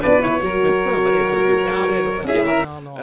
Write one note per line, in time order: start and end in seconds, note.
0.00 0.41 B3
0.00 0.20 D4
0.00 0.41 B4
0.00 0.22 D5
0.20 0.39 E4
0.20 2.26 C#5
0.39 2.24 F#3
0.39 2.22 F#4
0.39 2.25 A#4
2.24 2.64 C#4
2.24 2.65 E4
2.24 2.45 G#4
2.24 2.65 E5
2.45 2.65 A#4